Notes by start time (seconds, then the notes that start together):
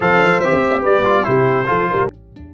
0.00 F3 A4 C5 F5
0.40 C4 G4 E5
0.80 G3 B4 D5
1.04 F4
1.23 C3 E4 G4 C5
1.66 F3 F4 A4
1.90 G3 A#4